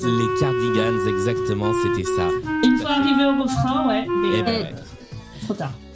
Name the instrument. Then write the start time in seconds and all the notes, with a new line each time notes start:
clarinet
0.00 F#4
1.59 F4
2.01 F#4
2.42 D#4
2.85 C#4
3.44 C4
3.54 A#3
3.66 C4
4.04 F4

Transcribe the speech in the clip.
Les Cardigans. Exactement, c'était ça. Une fois arrivé au refrain, ouais, mais Eh ben euh, ouais. trop tard.